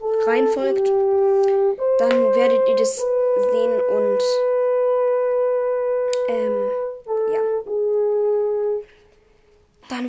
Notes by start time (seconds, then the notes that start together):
0.00 A4
0.59 G4
1.78 C5
2.97 B4
7.06 A4
7.66 G#4